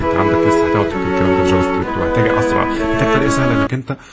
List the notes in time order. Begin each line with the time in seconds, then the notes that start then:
0.00 E3 E4 G#4 B4
0.90 F#3 C#4 F#4 A4
1.82 G#3 B3 E4 B4
2.77 A3 C#5
3.22 G#3 C#4